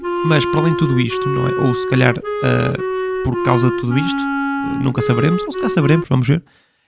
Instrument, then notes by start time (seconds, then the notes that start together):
clarinet
0.00 F4
1.06 F#4
2.21 G#4
2.74 F#4
3.29 F4
3.86 C#4
4.94 G#4
5.50 F#4
5.77 F4